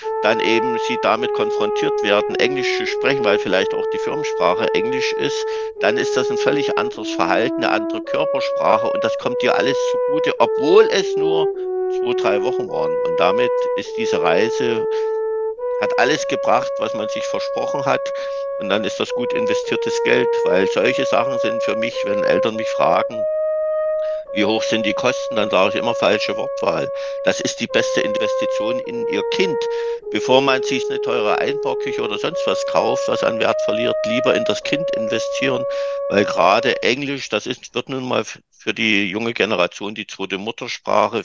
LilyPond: \new Staff \with { instrumentName = "horn" } { \time 4/4 \tempo 4 = 52 a'4 gis'4 fis'8 gis'8 a'4~ | a'4 gis'4 e'4 cis''4 | b'4 a'8 g'8 fis'4 b'4 | a'4. b'8 cis''2~ |
cis''8 b'8 ais'4 cis''4 c''8 cis''8 | dis''4 cis''2. | c''4 ais'4 gis'2 | cis''4 dis''4 cis''2 | }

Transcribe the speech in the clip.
dann eben sie damit konfrontiert werden, Englisch zu sprechen, weil vielleicht auch die Firmensprache Englisch ist, dann ist das ein völlig anderes Verhalten, eine andere Körpersprache und das kommt dir alles zugute, obwohl es nur zwei, drei Wochen waren. Und damit ist diese Reise, hat alles gebracht, was man sich versprochen hat. Und dann ist das gut investiertes Geld, weil solche Sachen sind für mich, wenn Eltern mich fragen, wie hoch sind die Kosten, dann sage ich immer falsche Wortwahl. Das ist die beste Investition in ihr Kind. Bevor man sich eine teure Einbauküche oder sonst was kauft, was an Wert verliert, lieber in das Kind investieren, weil gerade Englisch, das ist, wird nun mal für die junge Generation die zweite Muttersprache.